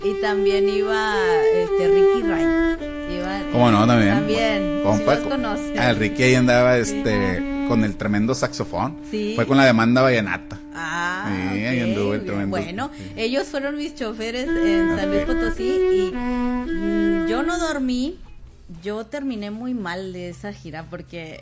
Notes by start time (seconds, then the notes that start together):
0.01 G4
1.11 A4
1.66 G4
2.21 E4
2.79 D4
6.82 C#4
7.08 B3
7.35 C#4
7.89 D4
14.46 E4
15.00 D4
15.26 E4
15.57 F#4
16.12 B3
16.66 E4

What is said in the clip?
y también iba este Ricky Rayo. Iban, ¿Cómo no? También. También. Bueno, compa, sí los conocen. Ah, el Ricky ahí andaba Sí. este, con el tremendo saxofón. Sí. Fue con la demanda vallenata. Ah, Sí, ahí anduvo el bien. tremendo. Bueno, Sí. ellos fueron mis choferes en San Luis. Potosí y yo no dormí. Yo terminé muy mal de esa gira porque...